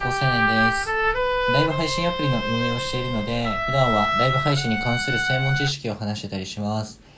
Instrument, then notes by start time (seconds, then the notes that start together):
oboe
0.00 G4
0.86 A4
1.14 B4
1.69 C5
3.44 E5
4.55 F#5